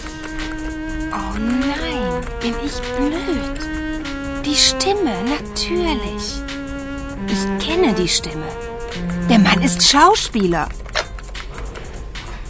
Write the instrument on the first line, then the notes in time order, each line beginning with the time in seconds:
cello
0.00 D#4
1.36 C#4
1.78 B3
2.23 A#3
2.71 B3
3.12 C#4
3.57 D#4
4.01 C#4
4.45 C4
4.92 A#3
5.39 G#3
6.28 C#4
7.17 G3
7.63 A3
8.06 A#3
8.94 F3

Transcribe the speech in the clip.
Oh nein, bin ich blöd. Die Stimme, natürlich. Ich kenne die Stimme. Der Mann ist Schauspieler.